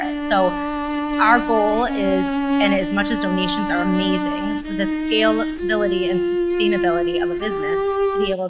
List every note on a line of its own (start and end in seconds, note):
0.00 1.85 D4
1.86 2.79 C#4
2.79 4.64 D4
4.64 5.56 D#4
5.58 7.40 F4
7.40 8.32 G4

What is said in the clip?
it. So our goal is, and as much as donations are amazing, the scalability and sustainability of a business to be able